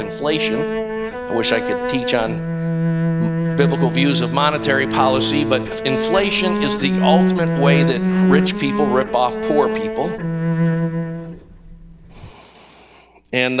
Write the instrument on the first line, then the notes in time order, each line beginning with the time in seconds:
cello
0.00 A3
1.12 B3
2.26 E3
4.52 A2
5.68 A3
6.23 G#3
6.81 F#3
7.38 E3
7.93 F#3
8.51 G#3
9.06 A3
10.18 E3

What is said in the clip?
inflation. I wish I could teach on biblical views of monetary policy, but inflation is the ultimate way that rich people rip off poor people. And